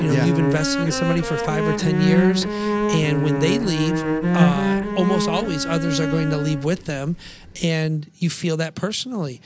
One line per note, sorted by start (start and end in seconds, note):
0.00 0.57 C#3
0.57 0.87 C#4
0.89 1.18 C4
1.18 1.48 A#3
1.48 1.79 G#3
1.81 2.41 F#3
2.44 3.01 G#3
3.01 3.62 C#3
3.63 4.22 D#3
4.22 4.52 F3
4.53 4.82 G3
4.82 5.43 G#3
5.43 6.64 C#4